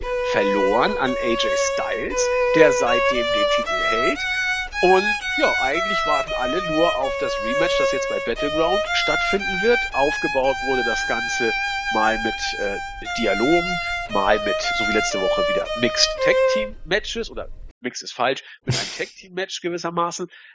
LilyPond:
\new Staff \with { instrumentName = "violin" } { \time 4/4 \tempo 4 = 115 b'2 cis''2 | b'4. cis''8 d''4 e''4 | fis''4 gis''4 fis''4 e''4 | dis''4. cis''2~ cis''8 |
dis''4 f''4 g''4 gis''4 | g''1~ | g''4 f''2 dis''4 | f''4 d''4 dis''4 c''4 | }